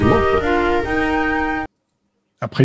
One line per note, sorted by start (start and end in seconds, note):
0.00 0.40 D#4
0.00 0.42 G4
0.00 1.66 A#4
0.00 0.41 D#5
0.40 0.82 D4
0.40 0.84 F4
0.40 0.83 F5
0.84 1.66 D#4
0.84 1.66 G5